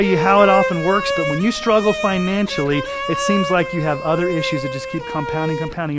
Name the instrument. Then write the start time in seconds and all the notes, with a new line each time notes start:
violin
0.01 A#4
0.36 C5
0.71 C#5
1.39 D#5
2.48 C#5
2.71 C5
2.84 C#5
3.57 C5
4.99 A#4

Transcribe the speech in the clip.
you how it often works, but when you struggle financially, it seems like you have other issues that just keep compounding, compounding.